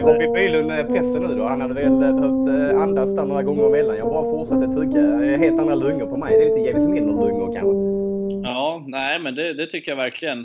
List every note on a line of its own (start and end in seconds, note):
0.00 0.87 A#3
0.87 1.77 B3
1.82 2.66 C4
2.66 3.55 G3
3.55 4.00 A3
4.02 4.47 A#3
4.49 4.91 C4
4.91 5.36 D4
5.36 5.81 E4
5.81 6.26 C#4
6.28 6.72 A3
6.72 7.16 D4
7.16 7.60 A#3
7.60 8.47 G3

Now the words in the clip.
Robin Bylund eh, pressen nu då? Han hade väl eh, behövt andas där några gånger emellan. Jag bara fortsatte tugga. Helt andra lungor på mig. Det är lite Javis Milner-lungor kanske. Ja, nej, men det, det, tycker jag verkligen.